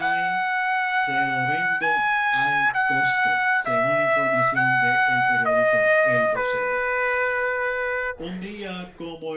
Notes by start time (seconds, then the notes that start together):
0.00 F#5
1.81 G#5
2.73 F#5
3.65 E5
4.55 F#5
5.45 D#5
6.35 B4